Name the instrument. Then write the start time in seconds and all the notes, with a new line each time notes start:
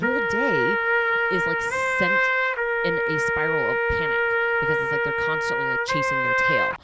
trumpet
0.02 A#4
1.70 C5
2.56 A#4
5.88 C5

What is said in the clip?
whole day is like sent in a spiral of panic because it's like they're constantly like chasing their tail.